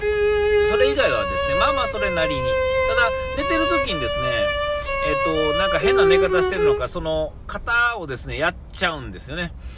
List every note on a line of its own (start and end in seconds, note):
0.00 0.97 G#4
0.97 1.94 C#5
1.94 3.38 C5
3.38 3.86 C#5
3.87 4.84 D5
4.85 5.33 C#5
5.34 5.81 D5
5.81 6.29 G4
6.29 6.53 F#4
6.56 6.80 G#4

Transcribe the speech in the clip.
それ以外はですね、まあまあ、それなりに。ただ、寝てる時にですね、えっと、なんか変な寝方してるのか、その、肩をですね、やっちゃうんですよね。